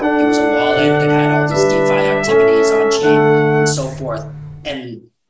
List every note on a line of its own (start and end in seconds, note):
0.00 0.75 D4
0.00 2.27 D4
0.00 1.50 A4
0.00 1.50 F#5
0.76 1.51 D3
1.50 2.26 G3
1.50 2.25 B4
1.50 3.00 E5
2.26 3.01 A3
2.26 3.01 C#4
2.26 3.76 A4
3.01 3.76 D3
3.01 3.76 A3
3.01 3.76 F#5